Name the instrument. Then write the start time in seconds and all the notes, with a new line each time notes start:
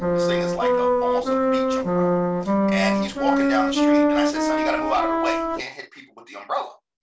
bassoon
0.00 F3
0.59 B3
1.24 C4
1.84 F3
2.45 G3
3.15 C#4
3.74 D4
4.33 D#4
4.97 E4